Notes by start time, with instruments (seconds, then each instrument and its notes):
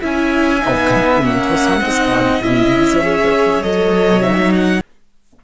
0.00 cello C#4, viola E4, violin E5 G#5
0.59 cello B3, viola D#4
1.22 cello A#3, viola C#4, violin F#5
1.79 cello C4, viola D#4, violin D#5
2.42 cello C#4, viola E4, violin E5
3.01 viola G#4, violin C#5
3.62 cello F#3, viola A4, violin D#5
4.21 viola D#4, violin E5
4.55 violin F#5